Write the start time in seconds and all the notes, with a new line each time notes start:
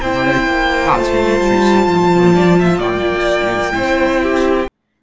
0.00 C4 E4 C5 G5
0.46 A#3
0.92 A3 F4 A5
1.40 G3
1.86 F3
2.34 D5
2.58 E5
2.78 A#3 D5 G5
3.72 C4 E4 C5
4.22 G4